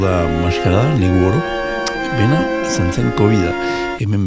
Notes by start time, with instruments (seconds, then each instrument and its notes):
0.00 cello C#4, viola F4, violin G#4 F5
0.48 cello C4
1.00 cello A#3, violin C#5 G5
1.96 cello C4, viola E4, violin C5
2.52 cello C#4
2.98 viola F4, violin G#4 F5
3.49 violin A#4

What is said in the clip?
da maskara da, negu oro, bena izan zen covid hemen